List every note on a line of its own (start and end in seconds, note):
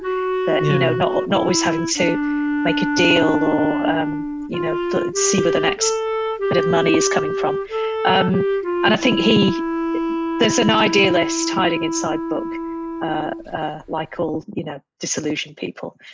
0.00 1.28 F#4
1.28 1.92 E4
1.95 4.50 D4
4.50 5.12 F4
5.12 5.76 G4
5.77 6.39 A4
6.39 7.66 G4
7.69 8.31 A4
8.31 8.62 G4
8.62 8.94 F4
8.97 13.44 E4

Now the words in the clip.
that yeah. you know not not always having to make a deal or um, you know see where the next bit of money is coming from. Um, and I think he there's an idealist hiding inside book uh, uh, like all you know disillusioned people,